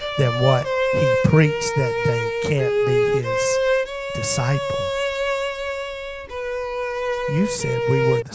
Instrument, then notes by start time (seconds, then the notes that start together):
violin
0.00 D5
0.64 C5
1.27 A#4
2.58 G#4
3.23 C5
3.85 C#5
6.29 B4
7.59 A#4